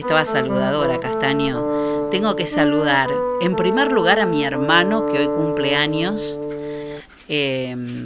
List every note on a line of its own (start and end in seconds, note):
0.01 0.25 B3
0.25 0.47 A3
0.47 0.72 G3
0.76 1.01 E3
1.02 1.51 A3
1.51 2.50 D3
2.50 3.00 D4
3.02 3.50 B3
3.50 4.49 A3
4.49 6.99 D3